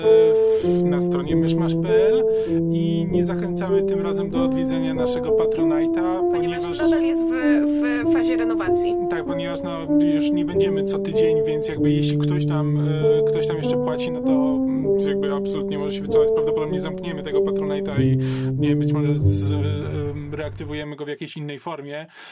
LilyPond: \new Staff \with { instrumentName = "tuba" } { \time 4/4 \tempo 4 = 97 a4 f4 e4 a4 | e4 f4 g4 c'4 | b8 a8 e'4 f'4 e'4 | d'4 e'4 f'4 cis'4 |
d'4 g4 a4 d4~ | d4 a4 b4 c'4 | g2 a4 fis4 | g4 c4 d4 g,4 | }